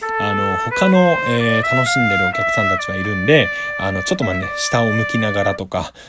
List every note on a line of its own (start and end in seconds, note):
0.01 0.70 A4
0.70 0.92 B4
0.92 1.39 C5
1.39 1.62 D5
1.62 1.86 E5
1.86 2.32 F5
2.33 2.78 E5
2.78 4.18 D5
4.21 4.41 E5
4.41 5.58 D5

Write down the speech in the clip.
あの、他の、えー、楽しんでるお客さんたちはいるんで、あの、ちょっとまあね、下を向きながらとか、